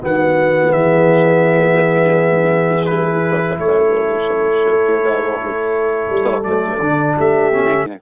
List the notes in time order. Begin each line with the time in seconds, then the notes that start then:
0.00 D#3 B3 F#4 F#5
0.72 E3 G#4 E5
2.85 E4 B4
3.58 A3 A4 C#5
6.09 G3
6.43 F#3 A3 D5
6.80 D3 D4
7.16 A3 G4 E5
7.52 C#4